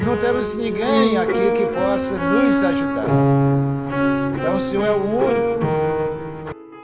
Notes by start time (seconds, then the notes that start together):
0.00 G#3
0.85 A3
1.31 A#3
1.73 C4
2.17 C#4
3.07 C#3
3.90 C#4
4.37 C4
4.77 G#3
5.25 A#3
5.62 D#3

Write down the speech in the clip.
não temos ninguém aqui que possa nos ajudar. Então o Senhor é o único